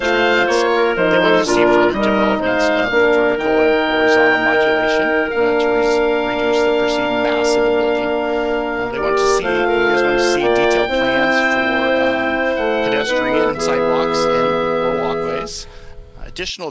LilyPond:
<<
  \new Staff \with { instrumentName = "oboe" } { \time 4/4 \tempo 4 = 124 f''4 cis''4 c''4 ais'4 | dis''4 f''2 g''4~ | g''2. f''4~ | f''1~ |
f''2~ f''8 d''4 f''8~ | f''4. g''2~ g''8~ | g''2 fis''2 | e''1 | }
  \new Staff \with { instrumentName = "clarinet" } { \time 4/4 c''4. ais'4 a'8 f'4 | ais'4 c''4 ais'2~ | ais'1~ | ais'1~ |
ais'2.~ ais'8 c''8 | ais'8 c''4 d''4 c''4.~ | c''2. b'8 a'8 | gis'1 | }
  \new Staff \with { instrumentName = "horn" } { \time 4/4 f'2 dis'4 d'4 | dis'2 d'4 dis'4~ | dis'2. d'4~ | d'1~ |
d'2~ d'8 g'4 f'8~ | f'2~ f'8 e'4.~ | e'2. dis'4 | b1 | }
  \new Staff \with { instrumentName = "bassoon" } { \time 4/4 a4 ais4 f4 ais,4 | g4 gis4 ais4 dis4~ | dis2. ais4~ | ais1~ |
ais2.~ ais8 a8~ | a4. ais4 c'4.~ | c'2 a4 b4 | e1 | }
>>